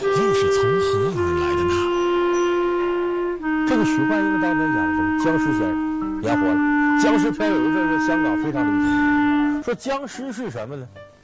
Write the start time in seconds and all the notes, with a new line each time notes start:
0.00 G4
1.13 F4
3.39 D#4
6.25 D4
7.36 D#4
8.52 D4